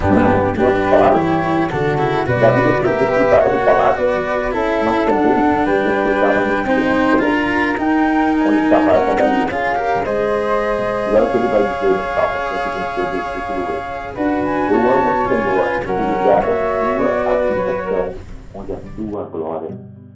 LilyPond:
<<
  \new Staff \with { instrumentName = "flute" } { \time 4/4 \tempo 4 = 106 g'4 b'4 cis''4 a'4 | d''4 e''4 fis''4 d''4 | e''4 fis''4 g''2~ | g''8. ais''4 g''4 gis''4 fis''16~ |
fis''8. f''4 dis''2 f''16~ | f''1~ | f''4 fis''8 gis''8 a''4 gis''4 | fis''4 e''4 d''4 cis''4 | }
  \new Staff \with { instrumentName = "flute" } { \time 4/4 d'4 g'2 fis'4 | b'4 ais'8 b'8 cis''4 b'4 | a'2 b'4.~ b'16 c''16~ | c''8. ais'2.~ ais'16~ |
ais'8. gis'8 ais'8 c''2 cis''16~ | cis''1~ | cis''4 b'4 cis''4. b'8 | ais'4 cis''4. b'4 ais'8 | }
  \new Staff \with { instrumentName = "cello" } { \time 4/4 b4 d'4 e'4 d'8 e'8 | fis'4 g'4 fis'2 | e'4 d'2~ d'8. dis'16~ | dis'8. f'4 dis'2 cis'16~ |
cis'16 dis'8 f'8 g'8 gis'2~ gis'16~ | gis'1~ | gis'4 fis'2 f'4 | cis'4 fis'2. | }
  \new Staff \with { instrumentName = "tuba" } { \time 4/4 g,4 g4 e4 d8 cis8 | b,4 b4 ais4 b4 | cis'4 d'4 g4.~ g16 c'16~ | c'8. d'4 dis'2 ais16~ |
ais16 c'8 cis'4 gis2 cis'16~ | cis'1~ | cis'4 d'4 cis'8 b8 cis'4 | fis4 ais4 b4 fis4 | }
>>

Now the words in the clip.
em outras palavras, Davi desfrutava do palácio, mas também desfrutava no templo, onde estava a arca da aliança. E olha o que ele vai dizer no Salmo 126, versículo 8. Eu amo, Senhor, o lugar da tua habitação, onde a tua glória